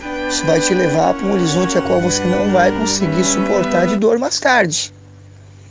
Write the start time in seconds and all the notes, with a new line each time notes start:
0.00 B3 D4 B4 G5
1.00 A#3 C#4 C#5 F#5
1.97 G3 D4 B4
2.47 A#4
2.98 C#4 B4 E5
3.50 B3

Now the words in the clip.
isso vai te levar para um horizonte a qual você não vai conseguir suportar de dor mais tarde.